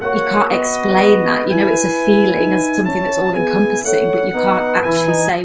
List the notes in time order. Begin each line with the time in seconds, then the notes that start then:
0.00 A#3 F#4 C#5 F#5
0.49 B3 B4 D#5
1.48 E4 G#5
2.35 D#4
2.85 C#4 C#5 A5
3.33 B3 G#4 G#5
3.84 A3 C#5 F#5
4.33 B3 D#4 B4
4.82 E3 E4 G#5
5.07 D#4